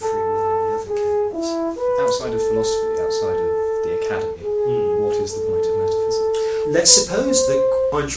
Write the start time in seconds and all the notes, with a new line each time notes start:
0.01 A4
0.87 G#4
1.33 E4
1.76 B4
2.21 A4
4.40 G#4
5.29 A4
6.85 B4
7.07 C5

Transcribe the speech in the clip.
free will in the other case. Outside of philosophy, outside of the academy, Mm. what is the point of metaphysics? Let's suppose that Quine's